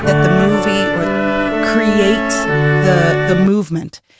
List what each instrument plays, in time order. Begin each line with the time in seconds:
0.00 double bass D3, cello A3, oboe F#4, clarinet D5
0.49 double bass F#3, cello D4, oboe A4
0.98 double bass G3, oboe B4, clarinet E5
1.51 double bass A3, oboe A4
1.98 cello C#4
2.47 double bass D3, cello F#4, clarinet D5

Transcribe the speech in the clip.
that the movie or creates the the movement,